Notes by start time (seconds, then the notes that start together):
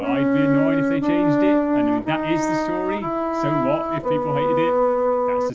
0.00 C#4
1.00 D4
2.05 D#4
3.01 E4
4.02 B3